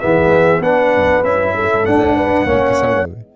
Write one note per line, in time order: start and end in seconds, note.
0.00 0.59 E3
0.00 0.61 B3
0.00 0.61 G#4
0.00 0.61 E5
0.59 1.20 B3
0.59 1.23 D4
0.59 1.53 B4
0.59 1.23 F#5
1.22 1.84 C#4
1.22 1.84 E4
1.22 1.85 E5
1.54 2.15 A4
1.84 2.45 D4
1.84 2.44 D4
1.84 3.05 F#5
2.15 2.45 B4
2.44 3.05 A#3
2.44 3.05 C#4
2.44 3.05 C#5